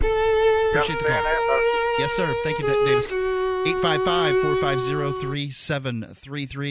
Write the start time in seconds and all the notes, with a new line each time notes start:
0.01 A4
0.87 A#4
2.61 G#4
3.10 F#4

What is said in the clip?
You Appreciate the call. that? Yes, sir. Thank you, D- Davis. 855 450 3733.